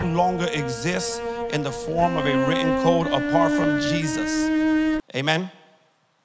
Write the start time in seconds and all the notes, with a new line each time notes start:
0.00 A#3
2.01 C4
3.02 D4
4.00 D#4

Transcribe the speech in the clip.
longer exists in the form of a written code apart from Jesus. Amen.